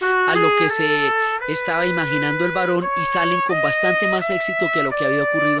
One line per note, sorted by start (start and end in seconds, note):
0.01 0.35 F#4
0.35 0.69 G#4
0.69 1.39 A4
1.40 2.79 B4
2.81 3.49 C#5
3.49 4.19 D#5
4.20 4.90 E5
4.90 5.59 D5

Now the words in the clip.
a lo que se estaba imaginando el varón y salen con bastante más éxito que lo que había ocurrido